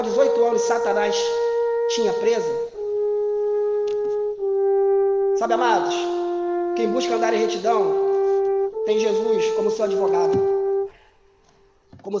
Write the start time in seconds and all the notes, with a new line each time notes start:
0.00 A#4
2.73 G#4
4.37 G4
5.43 F4
7.62 G4
8.72 A4
9.80 G4